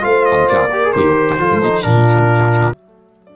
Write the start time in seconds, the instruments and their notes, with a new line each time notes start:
0.00 tuba A3, trombone F4, horn C5, trumpet F5
0.25 trumpet D#5
0.48 tuba A#3, trumpet D5
0.68 trombone G4, horn A#4
0.83 trombone G#4
0.92 tuba D#3, trombone G4, trumpet C5
1.38 tuba F3, trombone F4, horn A4
1.62 trombone D#4
1.82 tuba A#2, trombone D4, horn F4, trumpet A#4